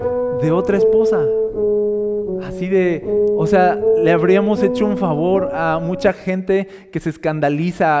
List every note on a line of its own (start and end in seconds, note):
0.00 0.75 B3
0.75 1.51 A3
1.54 2.26 G#3
2.26 3.02 F#3
3.05 3.80 G#3
3.80 4.55 A3
4.55 5.31 B3
5.33 6.09 C#4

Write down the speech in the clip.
de otra esposa. Así de, o sea, le habríamos hecho un favor a mucha gente que se escandaliza